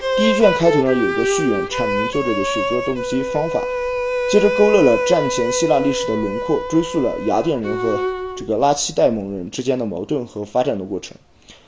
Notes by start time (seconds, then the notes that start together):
0.00 C5
0.40 B4
0.64 A4
0.85 G4
1.70 B4
2.12 C#5
2.95 B4
7.63 F#4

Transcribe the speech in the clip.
第一卷开头呢有个序言，阐明作者的写作动机方法，接着勾勒了战前希腊历史的轮廓，追溯了雅典人和这个拉契戴蒙人之间的矛盾和发展的过程。